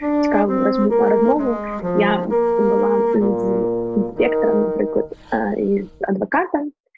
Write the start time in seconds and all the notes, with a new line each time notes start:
0.00 D4
0.47 C4
0.89 A#3
1.37 G#3
1.81 F3
2.29 A#3
3.18 A#2
4.15 D#3